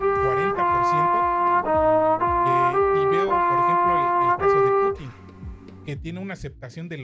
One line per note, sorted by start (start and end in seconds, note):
0.00 0.55 G4
0.55 1.64 F4
1.65 2.19 D#4
2.19 2.72 F4
2.72 3.27 G4
3.30 4.39 F4
4.40 4.94 G4